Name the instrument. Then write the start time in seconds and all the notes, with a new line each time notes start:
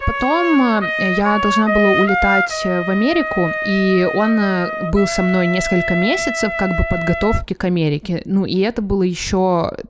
trumpet
0.00 C#5
0.81 D#5
1.24 C#5
1.66 D#5
2.07 F5
2.49 D#5
4.95 E5